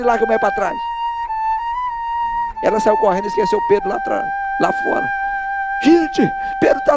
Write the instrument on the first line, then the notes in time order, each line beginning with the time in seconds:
flute
0.00 G5
0.63 A#5
1.27 A5
1.58 A#5
1.73 B5
1.89 A#5
2.54 A5
3.17 A#5
3.79 G5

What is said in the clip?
e larga a mulher para trás. Ela saiu correndo e esqueceu Pedro lá atrás, lá fora. Gente, Pedro está